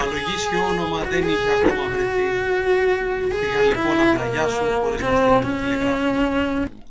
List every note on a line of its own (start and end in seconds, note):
0.00 1.02 G#4
1.04 1.23 F#4
1.23 1.64 G#4
1.69 3.31 F#4
3.31 3.73 G#4
3.74 4.16 E4
4.16 4.99 A#3
5.01 5.42 C4
5.42 6.67 C#4